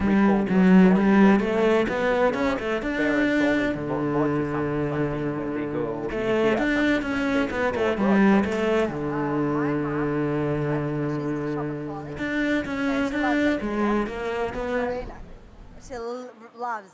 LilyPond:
\new Staff \with { instrumentName = "cello" } { \time 4/4 \tempo 4 = 128 g4 fis4 g4 a4 | b4 cis'8 a8 d'2 | d1~ | d4 a4 d'4 cis'4 |
b8 a8 g4 a4 d4~ | d1~ | d2 d'4 cis'4 | d'4 gis4 ais4 b4 | }